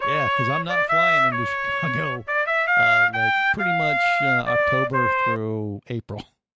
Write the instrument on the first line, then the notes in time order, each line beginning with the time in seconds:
trumpet
0.00 C#5
0.68 D5
0.88 E5
1.31 C#5
2.27 D5
2.46 E5
2.67 F5
3.12 G5
3.58 F5
4.45 D5
4.93 C5